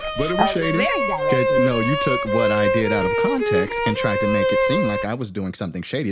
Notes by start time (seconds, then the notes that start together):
0.00 D#5
0.61 C#5
1.17 C5
1.70 C#5
2.26 C5
2.82 A#4
3.39 G#4
3.69 A#4
3.94 C5